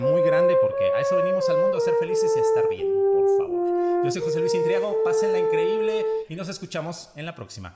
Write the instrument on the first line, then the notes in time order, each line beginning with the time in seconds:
horn
0.00 C5
0.70 C#5
1.40 C5
1.74 A#4
2.06 A4
2.78 G4
3.46 F4
4.18 A#4
4.88 A4